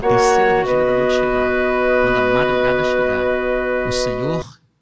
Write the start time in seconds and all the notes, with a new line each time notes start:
0.00 A#3 F#4 C#5 F#5
0.63 B3 B4 D#5